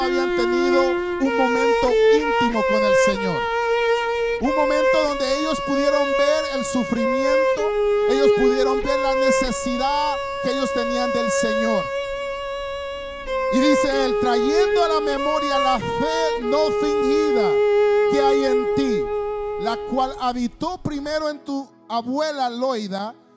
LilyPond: \new Staff \with { instrumentName = "violin" } { \time 4/4 \tempo 4 = 95 f'2 ais'4 a'8 ais'8 | c''4 ais'2 c''4 | cis''2. c''4 | gis'2 c''4 cis''4~ |
cis''1~ | cis''4 c''4 gis'2 | cis''4 ais'4 gis'2~ | gis'1 | }